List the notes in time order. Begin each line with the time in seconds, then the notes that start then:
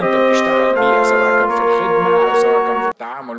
0.00 C4 G4 C5 D#5
0.74 A3 F4 F5
1.46 A#3 A#4 C#5
2.20 F#4